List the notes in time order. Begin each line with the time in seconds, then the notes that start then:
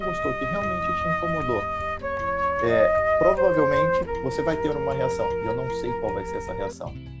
0.00 D#5
2.01 C#5
2.68 D#5
3.36 C5
4.05 A#4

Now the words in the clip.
gostou, que realmente te incomodou. É, provavelmente você vai ter uma reação, e eu não sei qual vai ser essa reação,